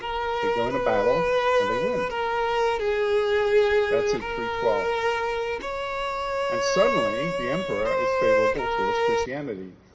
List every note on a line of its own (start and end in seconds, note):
0.00 0.70 A#4
0.70 2.09 B4
2.10 2.79 A#4
2.79 4.19 G#4
4.20 5.60 A#4
5.61 7.85 C#5
7.85 8.55 C5
8.57 9.26 A#4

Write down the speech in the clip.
They go in a battle and they win. That's in 312. And suddenly, the emperor is favorable towards Christianity.